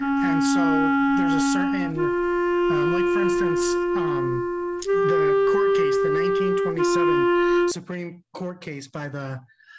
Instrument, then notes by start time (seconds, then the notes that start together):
clarinet
0.00 C#4
1.94 F4
4.84 G4
6.76 F4